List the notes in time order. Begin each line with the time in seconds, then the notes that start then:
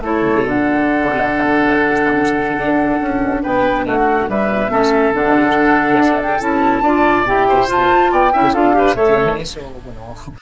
0.00 A3 E4 A4 C#5
0.45 D3 D4 F#5
2.57 D4
3.00 C#4
3.42 B3 B4 G5
3.85 A3 F#4 F#5
4.28 G3 B4 E5
4.69 A3 C#4 A4
5.13 D3 D4 F#5
5.97 D4
6.22 G5
6.40 C#4 E4 A5
6.81 D4 F4 D5
7.26 E4 G4 G5
7.48 C5
7.67 F4 A5
8.11 B3 D5 G5
8.32 C#4 E4 E5
8.53 D4 F4 A4 F5
8.73 G4 B4
8.95 A3 A4 C#5 E5